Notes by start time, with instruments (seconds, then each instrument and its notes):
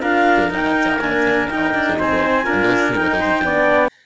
0.00 cello D4, horn F4, trumpet A#4, clarinet F5
0.50 cello D#4, horn D#4, clarinet G5
1.00 horn A#3, cello D4, clarinet G#5
1.47 horn D#4, cello D#4, clarinet G5
1.74 cello D4
1.98 cello C4, trumpet C5, clarinet G#5
2.43 cello D4, horn F4, trumpet A#4
2.95 horn D#4, cello D#4, clarinet G5
3.19 trumpet C5
3.43 cello B3, horn D4, trumpet D5